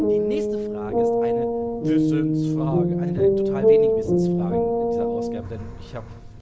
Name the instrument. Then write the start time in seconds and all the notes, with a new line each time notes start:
tuba
0.00 G#3
0.92 A#3
1.81 D#3
2.72 F3
3.17 G3
3.61 A3
4.07 F3
4.50 A#3